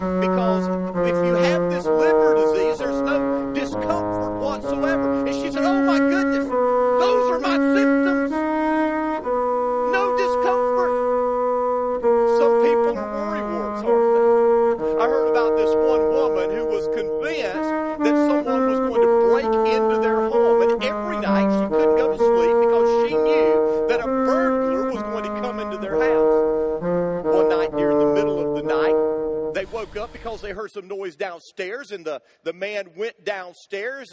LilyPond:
\new Staff \with { instrumentName = "bassoon" } { \time 4/4 \tempo 4 = 65 fis4 f4 dis4 cis4 | gis,4 cis4 cis'4 b4 | cis'4 dis'4 b2~ | b4 ais4 gis4 ais4 |
dis2. dis'8 d'8 | c'8 ais8 a4 ais8 gis8 g8 dis8 | ais4 dis4 c'4 gis4 | dis4 f8 dis8 d4 dis4 | }